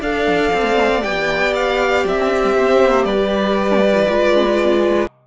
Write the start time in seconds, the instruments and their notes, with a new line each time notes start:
0.00 cello D4, viola A4, violin D5 F5
0.52 cello C4
1.01 cello B3, viola G4, violin G5
1.55 violin F5
2.05 cello C4, violin E5
2.56 violin C5
3.04 cello G3, violin B4 D5
4.08 cello G#3, viola F4